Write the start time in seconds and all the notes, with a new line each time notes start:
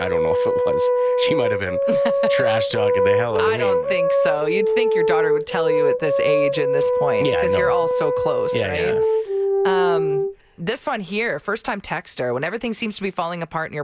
0.00 B4
1.65 C#5
2.71 B4
3.30 A4
3.57 B4
3.83 C#5
4.38 A4
5.48 B4
5.99 C#5
6.53 B4
8.74 A4
9.25 G4